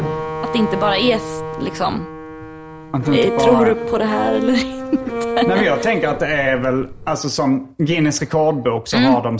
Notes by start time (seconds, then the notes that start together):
0.00 D#3
3.06 A#3
4.06 C4
5.08 A#3